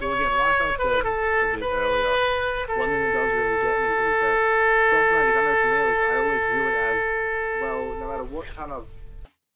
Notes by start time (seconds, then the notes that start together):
0.00 C#5
0.78 B4
1.04 A4
1.61 B4
2.68 A4